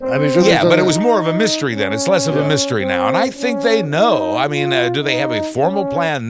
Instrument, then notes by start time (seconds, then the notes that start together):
horn
0.01 C4
0.55 D#4
1.69 C#4
2.76 C4
3.33 C#4
3.90 D#4
4.45 F4
4.99 D#4
5.56 C#4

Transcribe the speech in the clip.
I mean, sure Yeah, but it was more of a mystery then. It's less of Yeah. a mystery now. And I think they know. I mean, uh, do they have a formal plan?